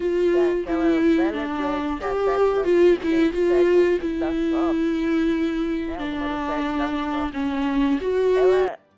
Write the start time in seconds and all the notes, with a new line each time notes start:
0.00 F4
0.68 E4
1.32 D4
2.01 G4
2.64 F4
3.03 E4
3.32 F4
4.01 E4
5.98 D4
7.33 C#4
8.00 F#4